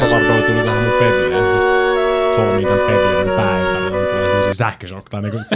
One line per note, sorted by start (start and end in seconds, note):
0.00 0.65 D4
0.00 4.52 F#4
0.00 0.64 A4
0.00 1.30 D5
0.65 1.31 B3
0.65 1.31 B4
1.30 2.62 A#3
1.30 2.61 C#5
1.30 1.94 F#5
1.94 2.60 E5
2.62 3.24 B3
2.62 3.25 B4
2.62 3.25 D5
3.24 3.89 F#3
3.24 3.90 A#4
3.24 3.90 C#5
3.90 4.52 B3
3.90 4.52 B4
3.90 4.52 D5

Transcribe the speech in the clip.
forwardoitua ne tähän mun pebleen ja sit solmii tän pebleen mun pää ympärille, niin tulee semmosia sähkösokka tai niinku